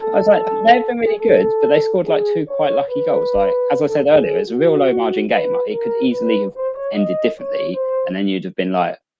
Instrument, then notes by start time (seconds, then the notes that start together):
horn
0.00 A4
1.04 G#4
1.19 A4
2.04 G#4
2.47 C#5
2.88 B4
3.86 A4
4.09 G#4
4.47 F#4
5.31 B4
5.70 A#4
6.10 B4
6.55 C5
6.74 C#5
6.94 D#5
7.37 C#5
7.73 C5